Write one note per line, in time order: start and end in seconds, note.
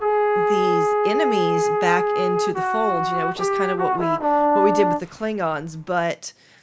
0.00 2.54 G#4
2.54 3.36 F#4
3.38 3.78 G4
3.78 3.99 F#4
4.00 4.20 E4
4.20 5.02 D4